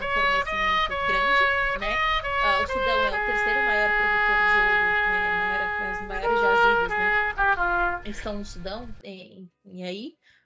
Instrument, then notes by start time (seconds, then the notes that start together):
oboe
0.00 C#5
0.45 D#5
0.89 C#5
1.80 D#5
2.23 C#5
2.68 C5
3.11 G#4
6.22 A#4
6.88 G#4
7.37 G4
7.56 F4